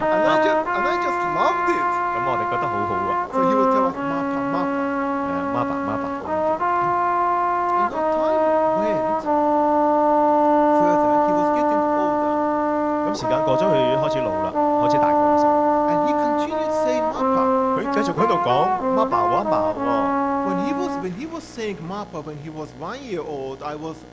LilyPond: \new Staff \with { instrumentName = "trombone" } { \time 4/4 \tempo 4 = 91 dis'4 f'2.~ | f'4 c'4 cis'2~ | cis'4. dis'8 f'2 | dis'2 d'2~ |
d'1 | dis'2 d'2~ | d'4 dis'4 c'4 cis'8 f'8 | fis'8 c'8 f'8 dis'8 cis'2 | }